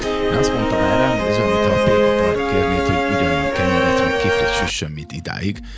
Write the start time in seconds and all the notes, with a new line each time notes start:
0.00 C4 D#4 G#4 D#5
0.59 A#4
1.17 G#3 G#4 C5
2.34 C#4 C#5 F5
3.50 C4 A#4 G5
4.10 A#3